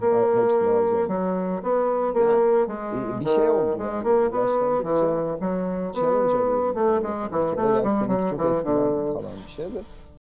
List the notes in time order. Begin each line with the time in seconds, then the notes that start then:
0.00 A#3
1.07 F#3
1.62 B3
2.13 A#3
2.67 G#3
3.23 D#3
3.77 G#3
4.03 A#3
4.30 B3
4.83 E3
5.40 F#3
5.93 B3
6.74 A3
7.02 G#3
7.30 E3
7.55 A3
7.83 G3
8.07 F#3
8.37 E3
8.63 D3